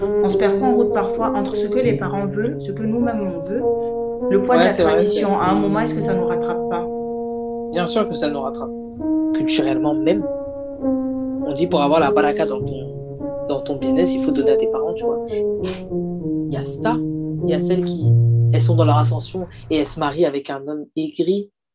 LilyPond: \new Staff \with { instrumentName = "tuba" } { \time 4/4 \tempo 4 = 100 gis8 g8 gis8 ais8 c'8 gis8 cis4~ | cis4 cis'4 ais4 b4 | gis4 dis4 ais2~ | ais2. dis'4~ |
dis'4 cis'4 c'4 cis'8 f8 | gis4 cis4 cis'4 c'4 | a4 ais8 gis8 fis8 f8 dis8 cis8 | dis4 f4 ais,2 | }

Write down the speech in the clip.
On se perd pas en route parfois entre ce que les parents veulent, ce que nous-mêmes on veut, le poids Ouais, de la tradition. vrai. À un moment, est-ce que ça nous rattrape pas? Bien sûr que ça nous rattrape. Culturellement même. On dit pour avoir la baraka dans ton, dans ton business, il faut donner à tes parents, tu vois. Il y a ça. Il y a celles qui, elles sont dans leur ascension et elles se marient avec un homme aigri.